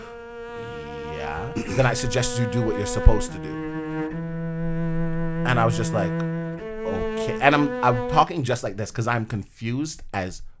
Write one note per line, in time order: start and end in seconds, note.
0.00 1.64 A#3
1.66 3.28 B3
3.28 4.11 D#3
4.11 6.58 E3
6.59 7.41 A3
7.42 8.24 B3